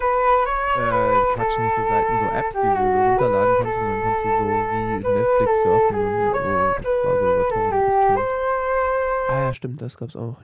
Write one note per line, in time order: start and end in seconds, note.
0.00 0.45 B4
0.45 0.90 C#5
0.90 1.36 B4
1.38 2.51 A4
2.53 2.74 G4
2.74 3.18 F#4
3.18 3.63 B4
3.64 5.00 A4
5.03 5.46 B4
5.46 5.91 A4
5.92 6.33 G#4
6.33 6.78 C#5
6.84 7.51 B4
7.51 7.71 A4
7.71 8.16 G4
8.16 9.52 C5